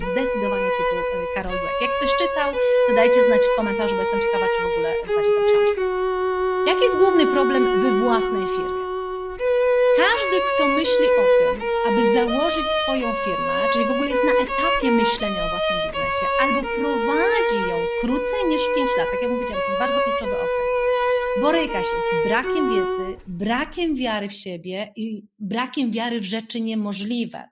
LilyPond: \new Staff \with { instrumentName = "violin" } { \time 4/4 \tempo 4 = 83 b'2 cis''4. b'8~ | b'4 ais'2 gis'4 | fis'1~ | fis'4 b'4 cis''4 b'4 |
ais'4 dis''4 cis''4. b'8 | cis''8 ais'8 dis''4 cis''4 ais'4~ | ais'4 b'2 cis''4 | b'2 ais'4 fis'4 | }